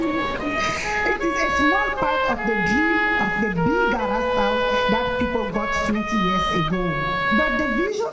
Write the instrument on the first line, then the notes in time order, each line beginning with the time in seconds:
oboe
0.00 C#5
0.39 D#5
0.83 G#4
1.19 C#5
1.96 C5
2.37 G#4
3.56 A#4
3.98 B4
5.53 C#5
5.94 D#5
6.71 C#5